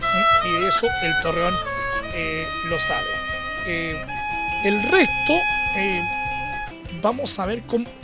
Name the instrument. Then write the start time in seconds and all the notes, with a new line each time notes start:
oboe
0.02 E5
0.40 D#5
0.59 E5
0.83 F#5
1.24 D#5
1.64 C#5
2.02 D#5
4.07 G#5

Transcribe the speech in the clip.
Y de eso el Torreón eh, lo sabe. Eh, el resto, vamos a ver cómo,